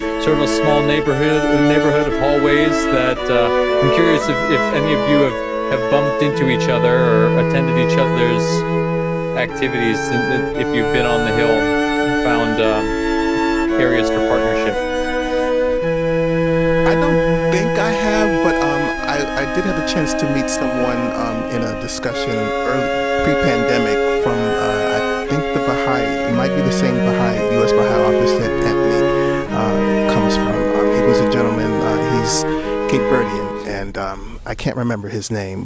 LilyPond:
<<
  \new Staff \with { instrumentName = "violin" } { \time 4/4 \tempo 4 = 57 cis''4 fis''4 e''4 d''4 | e''8 d''8 cis''4 b'2~ | b'4 g''4 fis''2 | a''4 fis''2 gis''4~ |
gis''1~ | gis''4 f''2 fis''4 | f''4 dis''2 cis''4 | dis''4 b'4 ais'4 b'4 | }
  \new Staff \with { instrumentName = "violin" } { \time 4/4 a'2. b'4~ | b'4. a'4. gis'4~ | gis'4 a'2.~ | a'4 cis''4 b'2~ |
b'2 dis''2~ | dis''4 cis''2 dis''4 | cis''2 c''4 gis'4 | ais'4 gis'4 g'4 gis'4 | }
  \new Staff \with { instrumentName = "viola" } { \time 4/4 e'4 d'4 e'4 fis'4 | e'1~ | e'2 d'2 | e'2 dis'4 e'4~ |
e'2 dis'2~ | dis'4 gis'2.~ | gis'4 ais'4 gis'8 fis'8 f'4 | dis'1 | }
  \new Staff \with { instrumentName = "cello" } { \time 4/4 a4 d'4 cis'4 b8 a8 | gis4 a4 e2~ | e4 cis4 d4 d'4 | cis'4 a4 b4 e4~ |
e4 e'4 c'2~ | c'4 cis'2 c'4 | cis'4 fis4 gis4 cis4 | g4 gis4 dis4 gis4 | }
>>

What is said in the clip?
sort of a small neighborhood neighborhood of hallways. That uh, I'm curious if, if any of you have have bumped into each other or attended each other's activities. If you've been on the hill, found um, areas for partnership. I don't think I have, but um, I, I did have a chance to meet someone um, in a discussion early pre-pandemic from uh, I think the Baha'i. It might be the same Baha'i U.S. Baha'i office that Anthony uh, comes from. Um, he was a gentleman. Uh, he's Cape Verdean, and um, I can't remember his name.